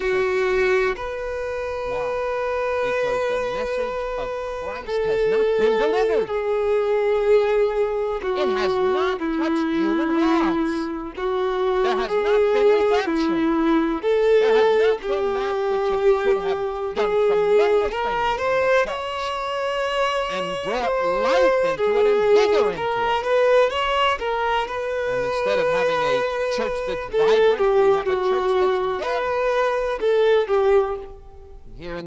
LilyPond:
\new Staff \with { instrumentName = "violin" } { \time 4/4 \tempo 4 = 62 fis'4 b'2.~ | b'4 a'4. gis'4.~ | gis'8 fis'4 e'2 fis'8~ | fis'8 gis'4 e'4 a'4 g'8~ |
g'4. gis'4 ais'8 c''8 cis''8~ | cis''4. c''4 gis'4 ais'8 | b'8 cis''8 ais'8 b'2~ b'8 | a'8 g'8 fis'4 b'4 a'8 g'8 | }